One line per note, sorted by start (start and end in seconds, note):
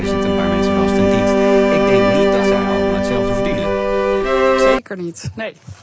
0.00 4.20 G3
0.00 3.62 B3
0.00 3.62 G4
0.00 4.24 D5
3.62 4.79 G4
3.62 4.22 B4
4.23 4.79 C4
4.23 4.79 C5
4.23 4.79 E5